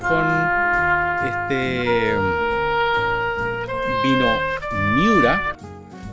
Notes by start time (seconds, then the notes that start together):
0.00 F4
1.85 A#4
3.67 C5
4.61 D5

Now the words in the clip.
con este vino Miura